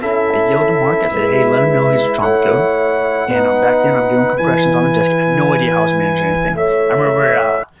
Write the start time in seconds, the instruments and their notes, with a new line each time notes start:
0.00 tuba C#4, trombone E4, horn A4, trumpet E5
1.11 tuba G#3, horn B4
2.20 tuba A3, horn C#5, trumpet F#5
3.27 tuba B3, trombone D#4, horn B4
4.37 tuba E3, trombone E4, trumpet G#5
6.54 tuba A3, horn C#5, trumpet E5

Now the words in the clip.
I yelled to Mark. I said, "Hey, let him know he's a trauma code." And I'm back there and I'm doing compressions on the desk. I have no idea how I was managing anything. I remember uh,